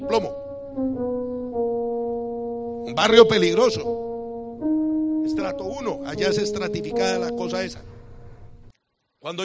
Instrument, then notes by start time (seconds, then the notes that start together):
tuba
0.00 C#4
0.75 C4
0.95 B3
1.52 A#3
3.08 A3
3.83 A#3
4.60 D#4
5.36 C#4
6.14 G#3
6.90 A#3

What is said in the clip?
plomo. Un barrio peligroso. Estrato 1, allá es estratificada la cosa esa. Cuando